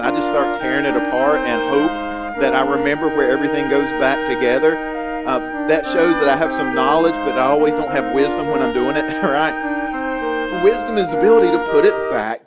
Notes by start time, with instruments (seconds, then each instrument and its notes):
0.00 bassoon D4, clarinet F4, oboe A#4, flute F5
0.58 clarinet D#4, bassoon D#4, flute G5
0.86 bassoon D4
1.14 bassoon C4, oboe C5
1.49 bassoon A#3
1.72 bassoon G#3, flute F5
2.33 bassoon A#3, clarinet D4, oboe A#4
2.92 bassoon D#3, clarinet D#4, flute G5
4.67 bassoon D#4
4.93 flute F5
5.25 flute G5
5.52 bassoon D4
5.82 bassoon C4, clarinet D4, oboe D5
6.09 bassoon B3
6.40 bassoon C4, clarinet D#4, oboe G4
6.71 bassoon A#3
6.97 bassoon G#3, oboe C5, flute F5
7.56 bassoon A#3, clarinet D4, oboe A#4
7.84 bassoon C4, clarinet D#4
8.13 bassoon D4, clarinet F4
8.44 bassoon A#3, clarinet D4
8.72 bassoon D#4, clarinet D#4, flute G5
9.60 bassoon D4
9.91 bassoon C4, oboe C5
10.19 bassoon A#3
10.49 bassoon G#3, flute F5
11.06 bassoon A#3, clarinet D4, oboe A#4
11.64 bassoon D#3, clarinet G4, flute D#5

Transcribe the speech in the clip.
I just start tearing it apart and hope that I remember where everything goes back together. Uh, that shows that I have some knowledge, but I always don't have wisdom when I'm doing it, right? Wisdom is the ability to put it back